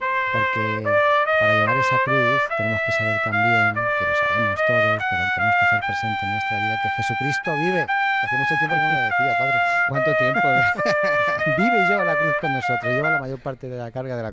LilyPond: \new Staff \with { instrumentName = "trumpet" } { \time 4/4 \tempo 4 = 145 c''2 d''4 dis''4 | c''4 d''4 e''2 | f''4 d''2 dis''4 | fis''4 f''4 g''2~ |
g''2 gis''4 g''4 | gis''4 g''4 f''2 | dis''4 f''4 d''4. dis''8 | f''4 d''4 g''8 f''8 dis''8 f''8 | }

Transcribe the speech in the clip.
porque para llevar esa cruz tenemos que saber también, que lo sabemos todos, pero tenemos que hacer presente en nuestra vida que Jesucristo vive, que hacía mucho tiempo que no lo decía, Padre. ¿Cuánto tiempo? vive y lleva la cruz con nosotros, lleva la mayor parte de la carga de la